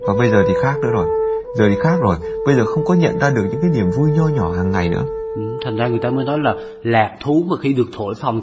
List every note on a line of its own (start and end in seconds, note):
0.00 0.71 B4
0.71 1.43 A4
1.44 2.16 B4
2.19 6.88 A4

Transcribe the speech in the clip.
và bây giờ thì khác nữa rồi. Giờ thì khác rồi. Bây giờ không có nhận ra được những cái niềm vui nho nhỏ hàng ngày nữa. Ừ, thành ra người ta mới nói là lạc thú mà khi được thổi phòng